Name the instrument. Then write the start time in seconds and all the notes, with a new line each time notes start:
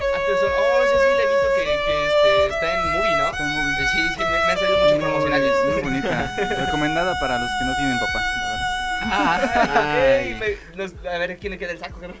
violin
0.00 C#5
1.65 D5
2.49 E5
3.32 F#5
4.18 E5
4.55 D5
5.00 C#5
5.84 F#5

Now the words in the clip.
Aftersun, oh, sí, sí, le he visto que, que este, está en movie, ¿no? Está en movie. Eh, Sí, sí, me, me han salido muchos Muy- promocionales. Muy bonita. Recomendada para los que no tienen papá, la verdad. Ah, Ay. ok. me- nos- a ver, ¿quién le queda el saco?